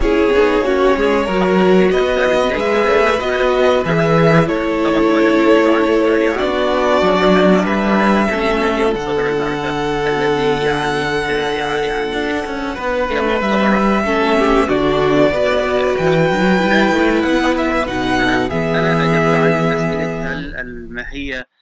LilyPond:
<<
  \new Staff \with { instrumentName = "violin" } { \time 4/4 \tempo 4 = 94 cis''2. dis''4 | e''4 dis''4 e''4 cis''4~ | cis''2 d''2 | e''2 fis''2~ |
fis''1~ | fis''4 e''2 d''4~ | d''4 g''2 fis''8 e''8 | fis''4 e''2. | }
  \new Staff \with { instrumentName = "violin" } { \time 4/4 gis'4 fis'8 gis'8 ais'4 b'4~ | b'2. a'4~ | a'2 fis'2 | b'4 a'2.~ |
a'1 | b'2 a'8 g'8 fis'4 | b'1~ | b'8 a'8 gis'2. | }
  \new Staff \with { instrumentName = "viola" } { \time 4/4 e'8 dis'8 cis'4 fis'2 | gis'4 fis'4 gis'4 e'4~ | e'2 d'2~ | d'4 cis'4 d'2~ |
d'1~ | d'2 cis'4 d'4 | fis'2 e'2 | dis'4 b2. | }
  \new Staff \with { instrumentName = "cello" } { \time 4/4 cis'8 b8 ais8 gis8 fis4 b4 | gis8 a8 b4 e4 a4~ | a2 b4 fis4 | g4 a4 d2~ |
d2. d'8 cis'8 | b8 a8 g4 a4 d4 | b4 e8 fis8 g8 a8 b4 | b,4 e2. | }
>>